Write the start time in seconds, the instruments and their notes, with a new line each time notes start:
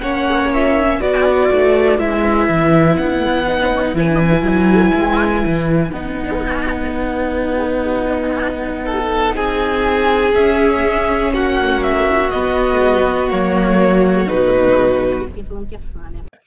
0.00 cello A#3, viola C#4, violin C#5 F#5
0.53 violin E5
1.00 cello B3, viola F#4, violin B4 D5
1.50 cello A3
1.98 cello G#3, viola E4, violin E5
2.48 cello E3
2.97 cello B3, violin F#5
3.47 viola D#4
3.94 cello E3, viola E4, violin G#5
4.42 cello F#3
4.94 cello G#3
5.45 cello E3
5.91 cello B3, viola D#4, violin F#5
8.86 violin A4
9.35 cello C4, violin G#4 G#5
10.34 cello C#4, viola C#4, violin E5
11.32 cello A#3, violin F#4 F#5
11.82 violin E5
12.30 cello B3, viola B3, violin D#5
13.29 cello F#3, viola A#3, violin C#5
14.26 cello B2, viola D#4, violin B4